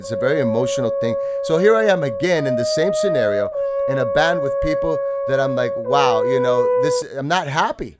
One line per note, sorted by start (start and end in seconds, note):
0.00 2.35 C#5
2.35 3.52 D#5
3.52 5.84 C#5
5.84 7.02 B4